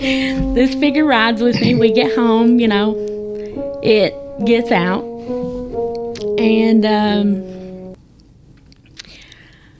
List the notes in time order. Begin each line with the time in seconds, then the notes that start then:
0.00 C4
0.85 C#4
1.75 A3
2.64 G#3
3.55 C#4
4.40 A#3
5.26 B3
5.73 A#3
6.17 G#3
7.07 F#3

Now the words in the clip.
this figure rides with me. We get home, you know, it gets out, and um,